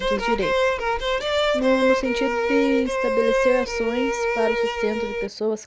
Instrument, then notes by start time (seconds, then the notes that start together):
violin
0.00 C5
0.18 A#4
0.41 C5
0.79 A#4
1.00 C5
1.20 D5
1.62 C5
2.03 A#4
2.86 C5
3.65 A#4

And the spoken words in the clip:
dos direitos, no, no sentido de estabelecer ações para o sustento de pessoas